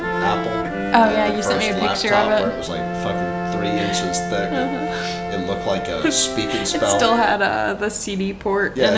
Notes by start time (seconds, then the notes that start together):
0.00 F3 F4 A4 A5
0.32 E4 F5
0.68 G3 D4 B4
1.00 A3 C5
1.34 B3 G4 D5
2.01 C4 C5 E5
2.66 F3 A4 F5
6.00 C4 G4 E5
6.68 D4 F4 F5
7.01 B4